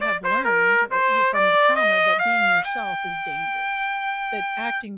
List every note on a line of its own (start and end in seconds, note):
0.00 0.22 D5
0.23 0.44 C5
0.44 0.88 A#4
0.90 1.33 C5
1.33 1.75 D5
1.75 2.19 D#5
2.19 2.63 F5
2.64 4.85 G5